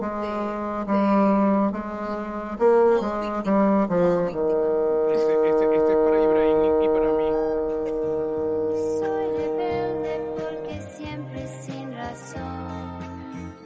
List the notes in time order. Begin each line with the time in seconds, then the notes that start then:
0.00 G#3
0.86 G3
1.71 G#3
2.58 A#3
3.00 G#3
3.44 G3
3.88 F3
4.31 D#3